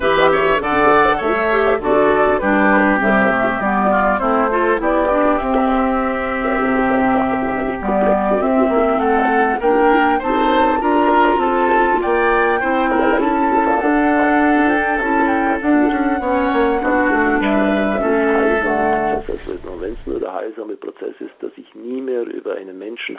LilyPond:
<<
  \new Staff \with { instrumentName = "flute" } { \time 4/4 \tempo 4 = 100 e''4 fis''4 e''4 d''4 | b'4 e''4 d''4 c''4 | d''4 e''2.~ | e''4 d''4 e''4 fis''4 |
g''4 a''4 ais''4 a''4 | g''2 a''4 fis''4~ | fis''8 g''8 a''8 g''8 fis''2~ | fis''4 e''2 fis''4 | }
  \new Staff \with { instrumentName = "oboe" } { \time 4/4 b'8 cis''8 d''4 cis''4 a'4 | g'2~ g'8 f'8 e'8 a'8 | g'1~ | g'2. a'4 |
ais'4 c''4 ais'4 a'4 | d''4 c''8 ais'8 a'2~ | a'2. cis''4 | fis'4 b'4 a'2 | }
  \new Staff \with { instrumentName = "clarinet" } { \time 4/4 g'4 a'4. g'8 fis'4 | d'4 g8 a8 b4 c'8 f'8 | e'8 d'8 c'2.~ | c'4 b4 c'2 |
d'4 dis'4 f'2~ | f'4 e'2 d'4~ | d'4 e'4 d'4 cis'4 | d'2 cis'4 a4 | }
  \new Staff \with { instrumentName = "bassoon" } { \time 4/4 e4 d4 a4 d4 | g4 c4 g4 a4 | b4 c'2 c4~ | c4 g4 c'8 ais8 a4 |
ais4 c'4 d'4 c'4 | ais4 c'4 cis'4 d'4~ | d'4 cis'4 d'8 cis'8 b8 ais8 | b8 a8 g4 a4 d4 | }
>>